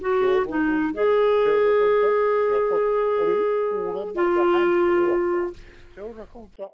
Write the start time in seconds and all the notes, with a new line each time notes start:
0.00 F#4
0.48 D#4
0.93 G#4
4.15 F4